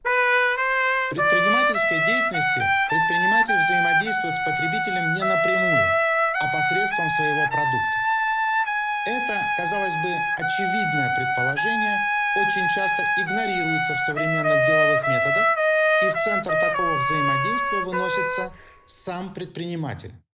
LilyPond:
\new Staff \with { instrumentName = "trumpet" } { \time 4/4 \tempo 4 = 104 b'4 c''4 d''4 e''4 | fis''8 g''8 a''4 g''4 fis''4~ | fis''4 e''2 fis''4 | gis''4 a''2 gis''4~ |
gis''2 fis''2 | gis''2. fis''4~ | fis''8 e''8 dis''4 e''4 dis''4 | e''8 dis''8 cis''2 b'4 | }